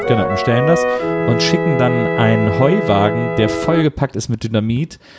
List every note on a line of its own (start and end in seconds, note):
0.00 0.50 A#3
0.00 1.00 F#4
0.00 0.48 C#5
0.00 0.26 F#5
0.29 0.50 E5
0.50 0.99 B3
0.50 3.85 B4
0.50 0.98 D#5
0.98 3.39 E3
0.98 3.85 G#4
0.98 3.85 E5
3.40 3.64 E4
3.66 3.85 D#4